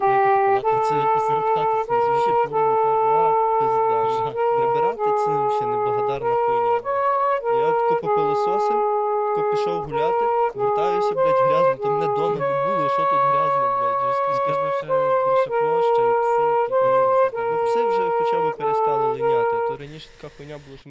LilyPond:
\new Staff \with { instrumentName = "saxophone" } { \time 4/4 \tempo 4 = 97 g'4 a'2 ais'4 | a'2. ais'4 | gis'2 ais'4 cis''4 | ais'4 gis'2. |
ais'4 gis'4 c''4 gis'4 | cis''1 | c''4 ais'2 c''4 | ais'2 a'4 ais'4 | }